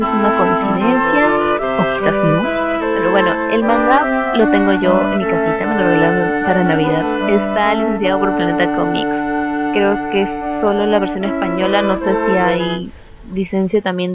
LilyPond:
<<
  \new Staff \with { instrumentName = "flute" } { \time 4/4 \tempo 4 = 150 a'2 c''4 d''4 | e''4 d''4 e''4 c''4~ | c''4 d''4 e''4 fis''4 | e''2 fis''2~ |
fis''2 e''2 | fis''1~ | fis''1 | e''4 d''4 c''4 b'4 | }
  \new Staff \with { instrumentName = "oboe" } { \time 4/4 e'2 a'4. b'8 | c''4 b'2 a'4~ | a'4 g'2 fis'4 | b'4 a'2.~ |
a'4 b'2 a'4~ | a'1~ | a'1~ | a'4 b'4 a'4. gis'8 | }
  \new Staff \with { instrumentName = "clarinet" } { \time 4/4 c'2. f'4 | g'2 e'2~ | e'4 d'4 c'8 b8 d'4~ | d'4 cis'4 d'2~ |
d'2. cis'4 | d'1~ | d'1 | e'1 | }
  \new Staff \with { instrumentName = "bassoon" } { \time 4/4 a4. g8 f8 e8 d4 | c4 g4 gis4 a4~ | a4 b4 c'4 d'4 | g4 a4 d2 |
d'8 cis'8 b8 a8 g4 a4 | d1~ | d2 d'2 | cis'4 gis4 a4 e4 | }
>>